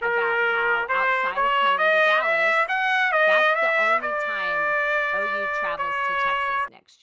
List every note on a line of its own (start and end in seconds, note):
0.01 0.88 A#4
0.88 1.32 C5
1.35 1.78 C#5
1.78 2.21 D#5
2.21 2.66 E5
2.68 3.12 F#5
3.12 3.55 D#5
3.55 3.99 E5
4.01 5.77 D5
5.77 6.66 C#5